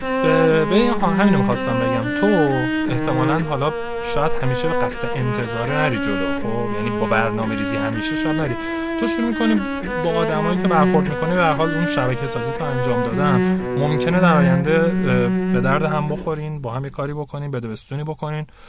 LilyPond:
\new Staff \with { instrumentName = "cello" } { \time 4/4 \tempo 4 = 119 c'4 gis4 g4 c'4 | d'4 dis'8. dis4 ais4~ ais16~ | ais8. b4 ais8 gis8 ais8 c'8 cis'16~ | cis'8. gis2 cis'4 dis'16~ |
dis'8. e'4.~ e'16 dis'8 cis'8 b8 | a8 gis8 fis4 b8 cis'8 d'4 | ais4 b4 fis4 b,4 | f4 fis2. | }